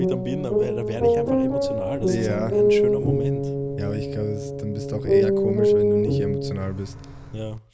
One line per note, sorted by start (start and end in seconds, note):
0.00 0.49 F#3
0.49 1.00 G#3
1.00 1.25 A#3
1.27 1.49 C4
1.49 2.00 C#4
2.02 2.50 F#3
2.50 3.00 G#3
3.03 5.05 C#3
5.07 5.55 G3
5.55 6.05 G#3
6.07 6.58 C#3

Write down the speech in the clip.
ich dann bin, da, da werde ich einfach emotional. Das ist Ja. ein, ein schöner Moment. Ja, aber ich glaube, dann bist du auch eher komisch, wenn du nicht emotional bist. Ja.